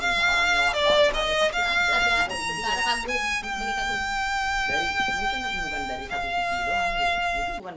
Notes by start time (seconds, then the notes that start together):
0.00 F5
0.73 D5
1.13 D#5
1.52 F5
2.29 A#5
3.08 G#5
3.43 G5
6.09 F5